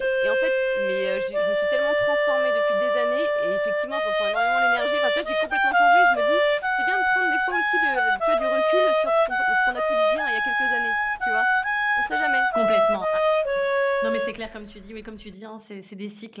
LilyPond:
\new Staff \with { instrumentName = "clarinet" } { \time 4/4 \tempo 4 = 134 c''2. d''4~ | d''1~ | d''8. dis''4 f''4 d''4 dis''16~ | dis''16 g''8 f''4 d''4 fis''4~ fis''16~ |
fis''8. gis''4 fis''8 e''8 dis''4~ dis''16~ | dis''16 e''8 fis''4 dis''4 gis''4~ gis''16~ | gis''4 fis''4 gis''4 fis''4 | e''4 dis''4 cis''2 | }